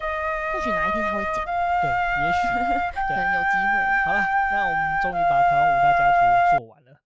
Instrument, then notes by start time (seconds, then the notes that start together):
flute
0.00 D#5
1.45 F5
2.94 G5
5.12 F5